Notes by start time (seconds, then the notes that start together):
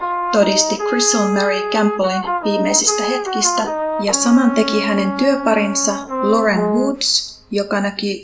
0.00 F4
0.40 D#4
0.79 G#4
2.03 F#4
2.26 F4
2.42 D#4
2.87 G#4
3.25 F#4
3.44 F4
3.65 D#4
4.11 C#4
6.08 C4
6.53 G#3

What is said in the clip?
todisti Crystal Mary Campbellin viimeisistä hetkistä ja saman teki hänen työparinsa Lauren Woods, joka näki